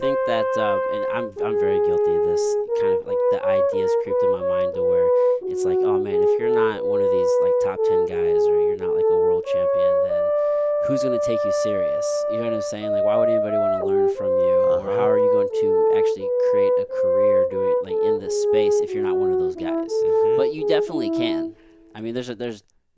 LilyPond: \new Staff \with { instrumentName = "horn" } { \time 4/4 \tempo 4 = 89 c''2 gis'2 | ais'8 b'8 cis''8 ais'8 b'8 cis''8 b'4 | fis'4 gis'8 a'8 b'4. a'8 | gis'4 a'4 cis''4 d''4~ |
d''2. dis''4 | e''8 g'8 c''4 b'4 a'4 | b'4 c''4 b'8 a'8 gis'4 | fis'4 e'8 a'4 gis'8 e'4 | }